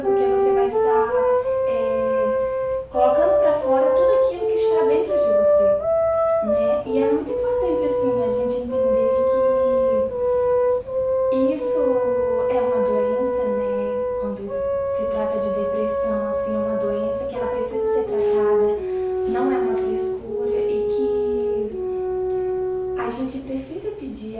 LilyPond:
\new Staff \with { instrumentName = "horn" } { \time 4/4 \tempo 4 = 83 g'4 a'8 b'8 c''2 | d''4 c''4 a'4 d''4 | e''4 d''8 a'8 b'2 | c''2 b'4 c''4 |
b'1 | cis''1 | b'8 a'8 gis'4 fis'2 | gis'2 fis'2 | }